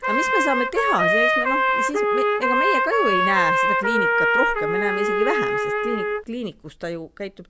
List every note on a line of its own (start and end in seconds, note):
0.02 0.74 C5
0.74 0.98 C#5
0.98 1.44 D#5
1.44 1.92 C5
1.94 2.41 G#4
2.41 2.89 C5
2.90 3.34 C#5
3.34 3.82 C5
3.83 4.55 A#4
4.55 6.23 G#4